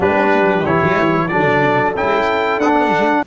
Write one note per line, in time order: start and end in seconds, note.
0.00 0.63 G3
0.00 0.63 D4
0.00 1.27 G4
0.00 0.65 B4
0.64 0.82 E3
0.64 1.29 E4
0.64 1.27 C#5
0.82 0.99 F#3
0.99 1.31 E3
1.27 1.95 F#3
1.27 1.95 D4
1.27 3.23 A4
1.27 1.93 D5
1.95 2.58 C#4
1.95 2.61 E4
1.95 2.59 G5
2.58 3.23 D4
2.58 3.23 F#5